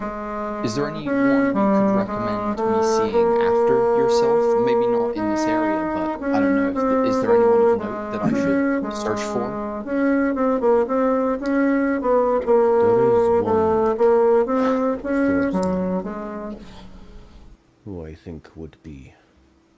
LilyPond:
\new Staff \with { instrumentName = "bassoon" } { \time 4/4 \tempo 4 = 116 gis2 cis'4 g4 | gis4 a4 ais2~ | ais2 dis'2 | cis'4 c'4 ais4 gis4 |
cis'4 gis2 cis'4 | c'8 ais8 c'4 cis'4~ cis'16 b8. | ais2 a4 ais4 | c'4 cis'4 fis4 gis4 | }